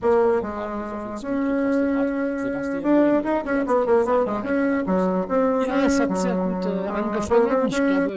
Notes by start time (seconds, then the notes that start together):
0.01 A#3
0.42 G#3
1.21 C#4
2.82 D4
3.23 D#4
3.45 C#4
3.66 B3
3.86 A#3
4.05 B3
4.25 G#3
4.43 C#4
4.86 F#3
5.28 C4
5.68 C#4
6.08 F#3
6.87 G#3
7.29 A#3
7.48 C4
7.70 C#4